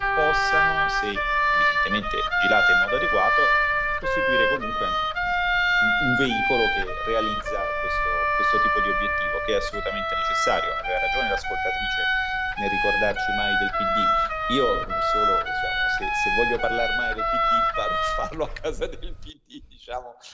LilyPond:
\new Staff \with { instrumentName = "oboe" } { \time 4/4 \tempo 4 = 105 g'2 d''4. dis''8 | f''4 d''2 c''4 | dis''4 f''2 g''4 | dis''4 d''2.~ |
d''4 e''2 g''4 | fis''2 gis''4 fis''4 | e''4 dis''4 e''4 fis''4 | gis''4 fis''4 e''4 dis''4 | }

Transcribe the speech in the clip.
possano, se evidentemente vigilate in modo adeguato, costituire comunque un veicolo che realizza questo, questo, tipo di obiettivo, che è assolutamente necessario. Aveva ragione l'ascoltatrice nel ricordarci mai del PD. Io solo, diciamo, se, se voglio parlare mai del PD, vado a farlo a casa del PD, diciamo,